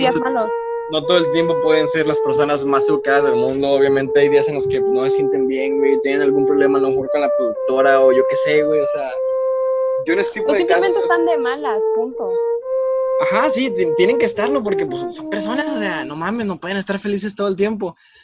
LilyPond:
\new Staff \with { instrumentName = "horn" } { \time 4/4 \tempo 4 = 119 ais'2 b'2 | a'4 gis'4 a'4 gis'4 | a'4 g'2 a'4 | g'2 d''4 c''4~ |
c''4 d''4 c''2 | ais'8 a'8 ais'2 a'4 | ais'4 c''2 ais'4~ | ais'8 gis'8 g'8 f'8 dis'2 | }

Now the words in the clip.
días malos. no todo el tiempo pueden ser las personas más educadas del mundo. Obviamente hay días en los que pues, no se sienten bien, güey, tienen algún problema a lo mejor con la productora o yo qué sé, güey. O sea, yo en este tipo O de simplemente casos... están de malas, punto. Ajá, sí, ti- tienen que estarlo porque pues, son personas, o sea, no mames, no pueden estar felices todo el tiempo.